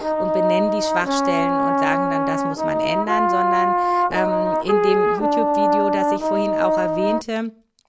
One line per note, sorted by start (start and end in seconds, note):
0.00 1.03 D#4
1.03 2.56 C#4
2.56 3.07 D#4
3.07 4.11 F4
4.13 4.65 D#4
4.67 5.19 G#4
5.19 6.19 D4
6.19 7.22 D#4